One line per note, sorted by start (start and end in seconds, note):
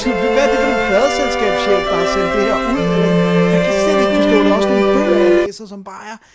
0.00 0.92 A3
0.00 0.91 A4
0.00 0.93 C5
0.00 1.85 F5
0.92 1.83 B3
0.92 2.72 G4
0.92 2.29 D5
1.85 2.77 C4
1.85 2.75 E5
2.29 4.57 C5
2.72 3.67 F3
2.72 3.63 A4
2.72 5.46 D5
3.67 5.46 G3
3.67 4.11 G4
4.11 4.56 D4
4.56 5.02 G4
4.56 5.46 B4
5.04 5.46 F4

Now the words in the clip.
hvad er det for en pladeselskabschef, der har sendt det her ud? Eller sådan. Man kan slet ikke forstå det. Er også nogle bøger, jeg læser, som bare er,